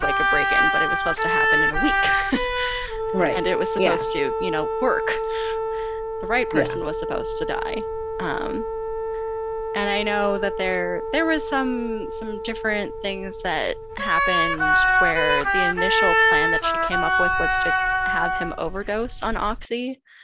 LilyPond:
\new Staff \with { instrumentName = "oboe" } { \time 4/4 \tempo 4 = 103 g'2 a'4 g'4 | b'4 a'2.~ | a'1~ | a'1~ |
a'1~ | a'1 | cis''4 fis'4 b'8 g'8 a'4~ | a'8 e'8 fis'2. | }